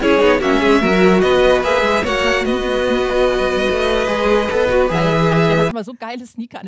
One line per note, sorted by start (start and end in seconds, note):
0.00 0.20 C#4
0.00 0.19 E4
0.00 0.40 G#4
0.00 0.41 C#5
0.19 0.40 B3
0.19 0.39 D#4
0.40 0.61 A#3
0.40 0.82 C#4
0.40 0.59 F#4
0.40 1.20 E5
0.59 0.82 G#3
0.59 0.80 G#4
0.80 1.22 F#3
0.80 1.63 F#4
0.80 1.21 A#4
1.20 1.62 B3
1.20 2.02 B4
1.20 1.61 D#5
1.62 1.81 A#3
1.62 2.04 G#4
1.62 2.05 E5
1.81 2.01 G#3
2.02 2.45 A#3
2.02 4.07 F#4
2.02 2.43 C#5
2.02 2.45 F#5
2.45 3.67 B3
2.45 5.71 B4
2.45 4.89 D#5
3.69 4.07 A3
4.07 4.48 G#3
4.07 4.47 G#4
4.50 4.90 B3
4.50 4.69 A4
4.69 4.88 F#4
4.88 5.71 E3
4.88 5.69 G#4
4.88 5.71 E5